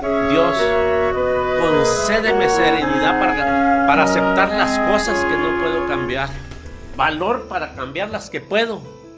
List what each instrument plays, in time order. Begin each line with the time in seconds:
0.00 bassoon C#4, clarinet G#4, oboe C#5, flute E5
0.55 bassoon A#3, clarinet F#4
1.12 bassoon B3, oboe B4, flute D#5
1.67 bassoon A#3, clarinet G#4
1.95 bassoon G#3, flute E5
2.24 bassoon A#3, clarinet F#4, oboe C#5, flute F#5
2.52 clarinet E4
2.79 bassoon C4, clarinet D#4, oboe G#4, flute G#5
3.07 flute F#5
3.36 clarinet C#4, bassoon C#4, flute F5
3.93 bassoon F#3, oboe A#4, flute D#5
4.48 bassoon G#3, clarinet C4, oboe G#4
5.04 bassoon C#3, clarinet F4, flute C#5